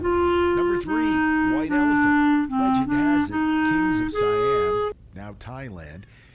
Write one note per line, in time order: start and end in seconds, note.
0.00 0.82 F4
0.84 1.66 D#4
1.66 2.47 D4
2.47 2.85 C4
2.85 3.27 D4
3.28 4.11 D#4
4.11 4.92 G#4